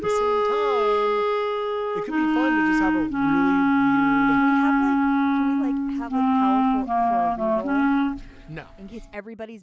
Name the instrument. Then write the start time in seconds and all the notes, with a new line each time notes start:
clarinet
0.00 G#4
2.08 D#4
3.09 C#4
6.08 C4
6.85 A#3
7.36 A3
7.63 C#4